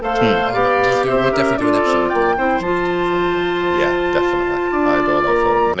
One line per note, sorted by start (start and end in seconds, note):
0.00 0.53 A3
0.00 0.52 A4
0.00 0.53 C5
0.00 1.06 F5
0.52 1.06 B3
0.52 1.57 G4
0.52 1.05 D5
1.06 1.32 C4
1.06 1.32 C5
1.06 1.57 E5
1.32 1.58 C#4
1.32 1.58 A#4
1.57 1.84 D4
1.57 2.36 F4
1.57 2.09 A4
1.57 2.09 D5
1.84 2.10 C4
2.09 2.37 A#3
2.09 2.35 D5
2.09 2.61 G5
2.37 2.59 C4
2.37 2.63 E4
2.37 4.71 C5
2.59 4.15 F3
2.59 5.74 F4
2.59 5.22 A5
4.15 4.67 F4
4.71 5.24 D4
4.71 5.74 D5
5.25 5.74 A#3
5.25 5.74 A#5